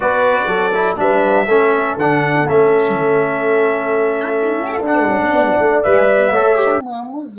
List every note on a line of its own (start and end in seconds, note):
0.00 0.46 B3
0.00 0.72 F#4
0.00 0.48 B4
0.00 0.96 D5
0.46 0.96 F#3
0.46 0.97 A4
0.74 0.96 E4
0.96 1.47 G3
0.96 1.46 D4
0.96 1.46 B4
0.96 1.98 E5
1.46 1.96 A3
1.46 1.99 C#4
1.46 5.30 A4
1.96 2.46 D3
1.96 2.47 D4
1.96 2.48 F#5
2.47 4.80 A3
2.47 4.83 C#4
2.47 4.84 E5
4.80 5.05 D4
4.80 5.84 D4
4.80 5.83 F#5
5.08 5.32 C#4
5.32 5.57 B3
5.32 6.32 D5
5.59 5.83 A3
5.83 6.31 G3
5.83 6.33 B4
5.83 6.81 E5
6.31 6.81 A3
6.31 6.55 A4
6.31 6.81 C#5
6.55 6.80 G4